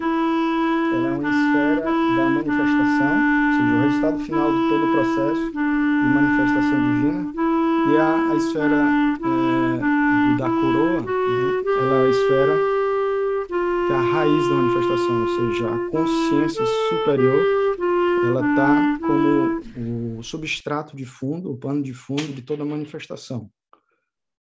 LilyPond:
\new Staff \with { instrumentName = "clarinet" } { \time 4/4 \tempo 4 = 98 e'2 d'4 e'4 | d'2. e'4~ | e'4 d'2. | e'2 d'4 e'4 |
d'4 e'4 fis'4 g'4~ | g'2 f'2~ | f'2 e'4 a'4 | g'4 f'4 d'4 e'4 | }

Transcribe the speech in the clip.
ela é uma esfera da manifestação, ou seja, o resultado final de todo o processo de manifestação divina, e a, a esfera é, do, da coroa, né, ela é a esfera que é a raiz da manifestação, ou seja, a consciência superior ela está como o substrato de fundo, o pano de fundo de toda manifestação.